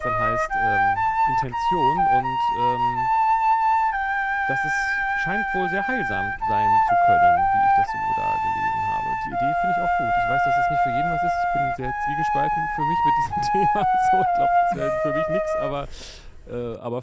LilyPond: \new Staff \with { instrumentName = "flute" } { \time 4/4 \tempo 4 = 122 dis''4 g''4 a''4 ais''4 | g''8 ais''4. a''2 | g''1~ | g''4 a''4 f''4 g''4 |
a''2. f''4~ | f''1 | gis''2 ais''4 gis''4 | fis''4 f''4 dis''2 | }